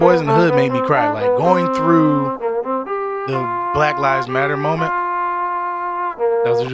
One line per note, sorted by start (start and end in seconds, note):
0.00 0.23 B3
0.25 0.47 A3
0.47 0.68 B3
0.68 0.92 C4
0.94 1.17 D4
1.19 1.43 B3
1.44 2.39 C4
2.39 2.63 A#3
2.63 2.85 C4
2.85 3.32 G4
3.32 4.27 F4
4.27 4.75 G4
4.77 6.17 F4
6.17 6.65 A#3